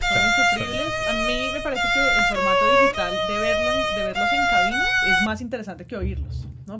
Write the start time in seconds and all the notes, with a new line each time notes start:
0.01 F5
0.56 D#5
1.75 F5
2.34 C#5
2.94 D#5
4.14 F5
4.71 F#5